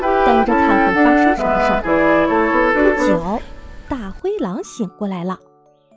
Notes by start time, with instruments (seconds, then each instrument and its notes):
0.00 bassoon E4, clarinet G4, oboe B4, flute G5
0.44 bassoon C#4, clarinet E4, oboe A4, flute A5
0.69 flute G5
0.93 bassoon D4, clarinet D4, flute F#5
1.35 bassoon G#3, clarinet B3, oboe B4, flute E5
1.82 bassoon E3, clarinet E4, oboe G#4, flute D5
2.26 bassoon A3, oboe A4, flute C#5
2.50 bassoon B3
2.72 bassoon D4, clarinet F#4, flute B4
2.94 bassoon B3, clarinet D4, flute C#5
3.06 flute D5